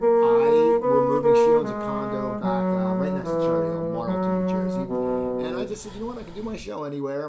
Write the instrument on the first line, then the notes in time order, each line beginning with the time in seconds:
bassoon
0.00 A#3
0.80 B3
1.22 A#3
1.61 G#3
2.42 F#3
3.22 E3
4.06 F#3
4.86 B2